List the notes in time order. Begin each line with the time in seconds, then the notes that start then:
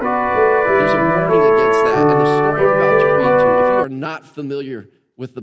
0.00 B3 F#4 B4 D5
0.34 A3
0.65 G3 E4
0.97 E3
1.27 A3 A4 C#5
1.91 D3 F#4 D5
2.56 G3 G4 B4
2.89 A3
3.20 B3 F#4